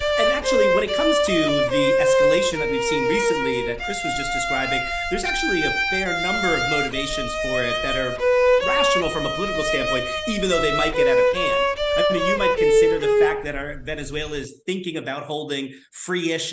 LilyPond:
\new Staff \with { instrumentName = "violin" } { \time 4/4 \tempo 4 = 143 d''4 c''4 d''4 dis''8 d''8 | c''2 ais'2~ | ais'4 f''2.~ | f''8 g''2 f''4.~ |
f''8 dis''2. b'8~ | b'8 cis''4 dis''2~ dis''8~ | dis''4 e''4 b'4 cis''4 | d''4 cis''8 b'8 a'4 gis'4 | }